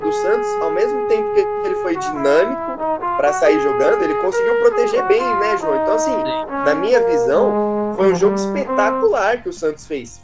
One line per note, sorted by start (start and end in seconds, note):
0.00 1.94 G#4
1.94 2.15 F#4
2.15 2.78 E4
2.78 3.00 D#4
3.01 3.22 F4
3.25 3.44 F#4
3.44 4.30 G#4
4.32 4.71 A#4
4.71 4.93 G#4
4.96 5.17 F#4
5.18 5.61 F4
5.61 6.47 D#4
6.47 6.90 C#4
6.90 7.33 A#3
7.33 7.98 G#3
8.00 8.08 G3
8.08 8.19 F3
8.21 8.64 G3
8.65 9.09 C4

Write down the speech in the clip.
do Santos, ao mesmo tempo que ele foi dinâmico para sair jogando, ele conseguiu proteger bem, né, João? Então, assim, Sim. na minha visão, foi um jogo espetacular que o Santos fez.